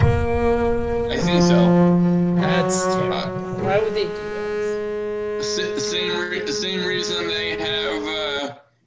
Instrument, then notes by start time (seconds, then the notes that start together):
double bass
0.00 A#3
1.20 F3
2.40 F#3
3.62 G#3